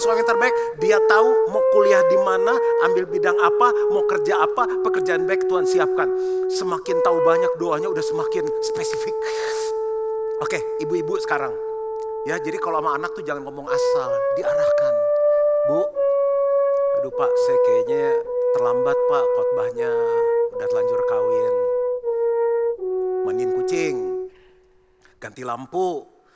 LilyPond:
\new Staff \with { instrumentName = "horn" } { \time 4/4 \tempo 4 = 79 ais'4 a'4 c''4 ais'4 | gis'2 fis'2~ | fis'4 b'4 a'2~ | a'1~ |
a'2 b'8 cis''8 d''4~ | d''4 cis''4. b'4 ais'8 | b'2 ais'4 b'4~ | b'4 ais'4 fis'2 | }